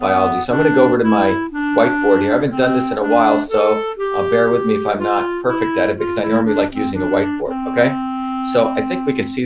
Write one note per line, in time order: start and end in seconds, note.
0.00 0.47 B3
0.48 0.98 D4
1.01 1.50 E4
1.50 2.48 D4
2.48 2.98 C4
2.99 3.47 D4
3.47 3.96 A4
3.96 4.95 G4
4.96 5.45 F4
5.45 5.94 E4
5.96 6.20 F4
6.20 6.44 E4
6.44 6.69 D4
6.71 6.93 C4
6.93 7.42 D4
7.46 9.40 C4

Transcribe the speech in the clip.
biology. So I'm going to go over to my whiteboard here. I haven't done this in a while, so uh, bear with me if I'm not perfect at it because I normally like using a whiteboard. Okay. So I think we can see